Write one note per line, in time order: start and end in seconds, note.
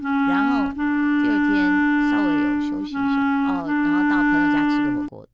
0.00 0.72 C#4
0.75 2.90 D4
2.90 3.62 C#4
3.64 5.08 D4